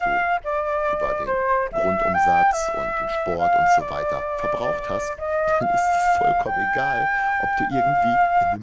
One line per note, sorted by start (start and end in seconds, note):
0.00 0.40 F5
0.44 1.26 D5
1.26 1.68 C5
1.72 2.14 E5
2.14 2.52 G5
2.52 3.36 E5
3.38 3.79 F5
3.79 5.17 D5
5.18 5.60 D#5
5.60 6.45 F5
6.45 7.70 G5
7.70 8.55 F5